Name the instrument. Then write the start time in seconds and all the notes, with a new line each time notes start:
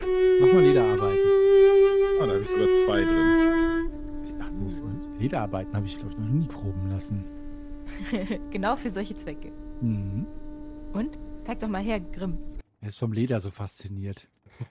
viola
0.02 F#4
0.98 G4
2.45 F#4
2.93 E4
3.86 D4